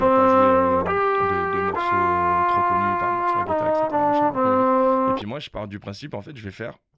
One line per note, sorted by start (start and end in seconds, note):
0.00 0.85 C4
0.86 1.73 G4
1.75 3.47 F4
3.47 3.91 D#4
3.91 4.33 D4
4.33 5.20 C4